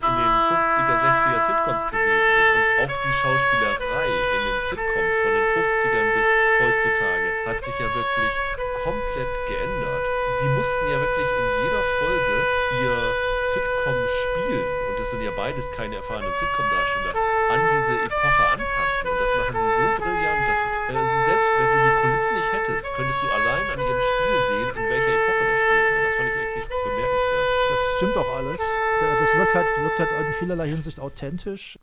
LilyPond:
\new Staff \with { instrumentName = "oboe" } { \time 4/4 \tempo 4 = 63 e'2 a'4 cis''4 | b'4 a'2. | cis''4 b'2.~ | b'1~ |
b'4 cis''4 a'4 d''8 cis''8 | b'8 a'8 gis'4 a'2 | cis''4 b'4 a'2 | b'2 a'2 | }